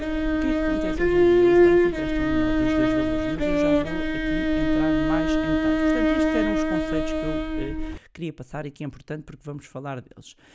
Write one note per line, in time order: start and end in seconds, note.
0.00 0.97 D#4
0.98 1.92 F4
1.92 3.37 D#4
3.39 3.84 D4
3.84 7.96 D#4